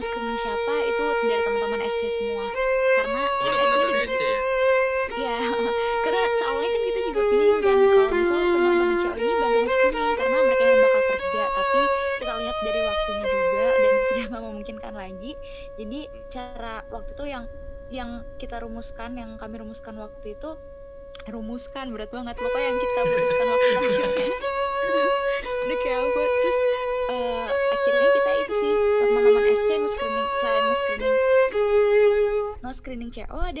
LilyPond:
\new Staff \with { instrumentName = "violin" } { \time 4/4 \tempo 4 = 59 ais'2~ ais'8 c''8 cis''4 | c''4 ais'2 gis'8 g'8 | f'4 ais'8 c''16 ais'16 c''4 cis''4 | dis''4 c''4 cis''2~ |
cis''1~ | cis''2 b'2 | cis''4 b'2 cis''4 | gis'4. cis''4 c''8 gis'4 | }